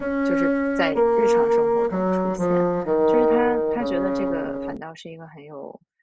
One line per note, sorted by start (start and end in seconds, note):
0.00 0.94 C#4
0.94 1.90 A#3
1.90 2.38 F#3
2.38 2.84 F3
2.84 3.78 D#3
3.78 4.73 C#3